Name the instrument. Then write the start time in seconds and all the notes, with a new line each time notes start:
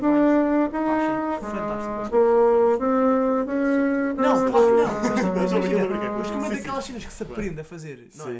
bassoon
0.00 D4
0.72 D#4
1.41 G#3
2.11 A#3
2.78 C4
3.45 C#4
4.16 C4
4.51 A#3
4.85 G#3
5.21 F#3
5.88 G#3